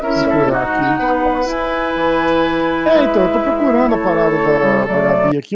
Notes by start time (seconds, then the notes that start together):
0.00 C#4 E4 A#4 E5
0.29 A4
0.50 D#4 F#4 F#5
0.98 B3 B4
1.44 E4 G#5
1.95 E3
2.92 G#3 E5
3.87 A3 A4 C#5
4.62 G3
4.86 F#3 A3 D5